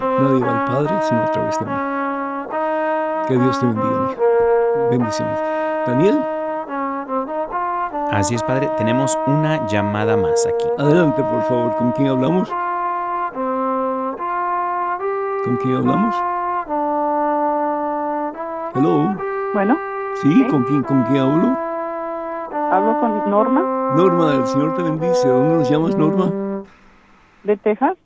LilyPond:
\new Staff \with { instrumentName = "trombone" } { \time 4/4 \tempo 4 = 72 c'8 cis'8 dis'4 cis'4 dis'4 | cis'8 c'8 ais4 dis'2 | cis'8 c'16 dis'16 f'8 d'8 dis'2 | ais4 dis'2 f'4 |
c'4 f'4 g'4 f'4 | d'2 e'8 fis'8 g'4~ | g'4 e'2 d'4 | c'2 b4 g4 | }